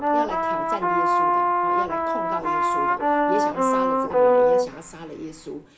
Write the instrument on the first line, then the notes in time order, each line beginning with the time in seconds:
trombone
0.00 D4
0.29 E4
0.81 F4
1.88 E4
2.44 F4
3.00 D4
3.55 C4
4.12 B3